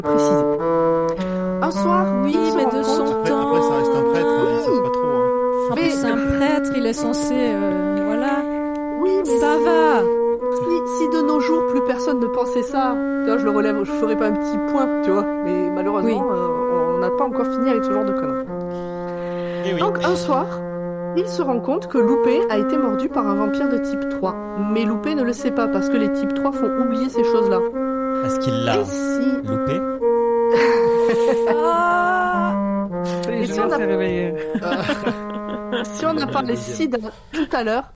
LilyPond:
\new Staff \with { instrumentName = "bassoon" } { \time 4/4 \tempo 4 = 52 d8 e8 fis8 g8 a4 ais4 | b4 cis'4 d'2 | ais4 b2 cis'4 | d'2 b4 c'4 |
f2. ais8 c'8 | cis'4 gis4 cis'4 c'8 ais8 | c'4 cis'8 c'8 ais4. gis8 | g8 f8 dis4 gis2 | }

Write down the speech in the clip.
préciser. Un soir, Oui, il se mais rend de compte- son Après, après, ça reste un temps, prêtre, nanana. ils savent pas trop. Hein. En Mais- plus, c'est un prêtre, il est censé, euh, voilà. Oui, mais Ça si, va. Si, si de nos jours plus personne ne pensait ça, tu vois, je le relève, je ferai pas un petit point, tu vois. Mais malheureusement, euh, on n'a pas encore fini avec ce genre de conneries. Et oui. Donc un soir, il se rend compte que Loupé a été mordu par un vampire de type 3. Mais Loupé ne le sait pas parce que les types 3 font oublier ces choses-là. Parce qu'il Et l'a si loupé? Ah Et je si on a- s'est réveillé. Si on a parlé sida tout à l'heure,